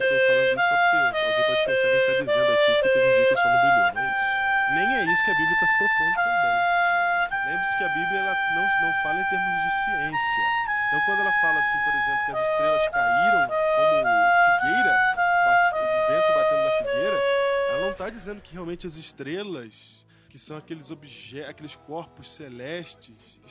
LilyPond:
\new Staff \with { instrumentName = "clarinet" } { \time 4/4 \tempo 4 = 107 c''4 f''4 dis''4 c''4 | d''4 c''4 f''4 g''4~ | g''4 a''2 f''4~ | f''4 g''2.~ |
g''2 ais''4 gis''4~ | gis''2 dis''4 f''4 | dis''4 f''4 fis''4 f''4 | dis''2 cis''2 | }